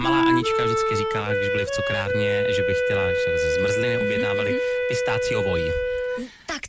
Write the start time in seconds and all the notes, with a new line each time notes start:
0.02 E4
0.41 A4
1.26 B4
1.66 C#5
2.05 B4